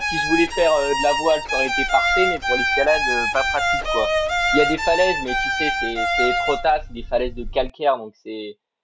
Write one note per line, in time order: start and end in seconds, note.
0.00 0.48 G#5
0.50 1.45 A#5
1.48 1.67 G#5
1.67 1.89 G5
1.89 2.36 F5
2.42 2.86 G5
2.86 3.34 G#5
3.35 3.57 G5
3.57 3.81 F5
3.84 4.28 D#5
4.28 4.76 F5
4.77 5.25 A5
5.27 5.95 G5
5.95 6.66 F5